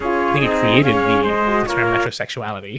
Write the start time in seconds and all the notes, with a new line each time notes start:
0.00 C#4 F4 G#4 C#5
0.39 C4 D#4 D#5
0.81 C#4 G#4 C#5 F5
1.23 G#3 C5 D#5
1.47 F#4
1.66 A#3 F4 A#4 C#5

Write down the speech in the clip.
I think it created the, the term metrosexuality.